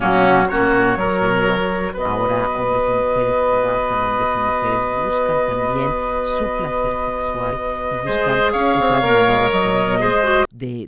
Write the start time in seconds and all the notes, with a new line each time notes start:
0.00 F#3 A#3 C#4 F#4
0.48 A#3 C#4 F#4 C#5
0.95 F#3 F#4 A#4
1.93 B3 B4 D#5
8.04 G#3 G#4 C5
8.52 C#4 C#5 F5
8.79 C4
9.01 A#3 A#4
9.26 G#3
9.50 F#3 D#5
9.99 G#3 G#4 C5
10.24 F#4